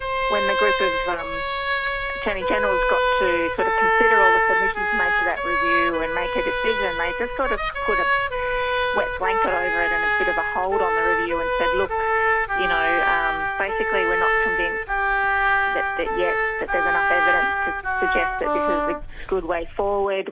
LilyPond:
\new Staff \with { instrumentName = "oboe" } { \time 4/4 \tempo 4 = 101 c''2 cis''2 | b'2 a'2 | gis'4 cis''4 b'2~ | b'8 cis''16 dis''16 cis''4 b'4. a'8 |
gis'2 a'4 b'4 | a'4 g'2 a'4~ | a'4 g'2 a'4 | g'2 fis'4 d'4 | }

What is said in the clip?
when the group of um, attorney generals got to sort of consider all the submissions made to that review and make a decision, they just sort of put a wet blanket over it and a bit of a hold on the review and said, look, you know, um, basically we're not convinced that, that yet that there's enough evidence to suggest that this is a good way forward.